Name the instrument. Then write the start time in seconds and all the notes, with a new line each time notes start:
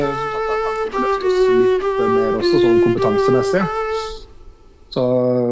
viola
0.00 A4
0.92 G4
1.21 F#4
1.80 G4
2.39 F4
2.97 G4
3.58 A4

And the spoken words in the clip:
som sagt, en tanke om å løfte oss litt mer også, sånn kompetansemessig. Så,